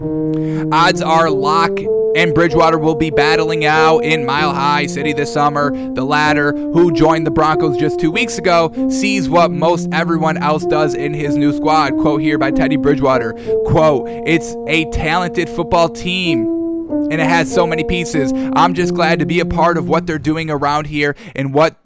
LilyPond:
\new Staff \with { instrumentName = "tuba" } { \time 4/4 \tempo 4 = 96 dis4. f8 g4 a4 | ais4 a4 ais4 f4 | ais4 c'4 d'4 e'4 | f'4 ais4 c'4 f4~ |
f4 f'4 d'4 dis'4 | c'4 ais8 a8 ais2~ | ais2 e'4 d'8 c'8 | ais4 c'4 f2 | }